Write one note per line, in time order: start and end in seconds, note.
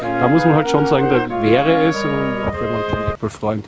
0.00 0.32 C#4
0.00 0.32 F4
0.00 0.60 G#4
0.00 0.62 F5
0.33 0.62 B3
0.33 0.63 D#4
0.60 1.25 A#3
0.60 0.95 C#4
0.60 0.92 A#4
0.60 1.25 F#5
0.96 1.28 D#4
0.96 1.28 C5
1.27 1.90 G#3
1.27 1.59 F4
1.27 2.52 C#5
1.27 1.91 F5
1.59 1.90 C#4
1.90 2.56 G3
1.90 2.52 A#4
1.90 3.15 D#5
2.52 3.15 G#3
2.52 3.15 G#4
2.52 3.15 C5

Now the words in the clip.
Da muss man halt schon sagen, da wäre es, ähm, auch wenn man kein Apple-Freund